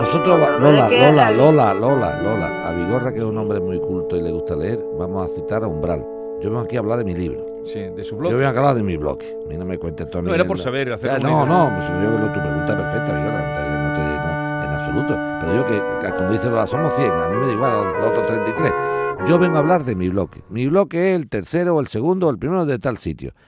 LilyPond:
<<
  \new Staff \with { instrumentName = "trumpet" } { \time 4/4 \tempo 4 = 97 d''4 e''2 fis''4~ | fis''4 e''2.~ | e''1~ | e''1~ |
e''2~ e''8 fis''4.~ | fis''1~ | fis''2. d''4 | cis''4 b'2 ais'4 | }
  \new Staff \with { instrumentName = "horn" } { \time 4/4 fis'4 b'8 g'8 a'2~ | a'1~ | a'1~ | a'1~ |
a'1~ | a'1~ | a'4 b'4 cis''4 b'4~ | b'8 ais'4. gis'4 fis'4 | }
  \new Staff \with { instrumentName = "trombone" } { \time 4/4 d'2 cis'4 d'4~ | d'4 cis'2.~ | cis'1~ | cis'1~ |
cis'2~ cis'8 d'4.~ | d'1~ | d'2 cis'4 fis'4 | g'8 fis'16 e'16 dis'4 f'4 cis'4 | }
  \new Staff \with { instrumentName = "tuba" } { \time 4/4 b8 a8 g8 e8 a4 d8 e8 | fis8 d8 a2.~ | a1~ | a1~ |
a2~ a8 d4.~ | d1 | d'4 b4 ais4 b4 | fis4 gis4 cis4 fis4 | }
>>